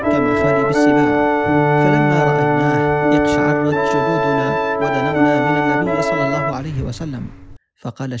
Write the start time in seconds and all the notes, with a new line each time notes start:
0.00 D4 E4 A4 E5
0.40 C#4
0.71 D4 F#5
1.45 D3
3.01 D4
3.70 C#4 E4 A5
4.80 G5
5.12 D4 F#5
5.84 C#4 E4 E5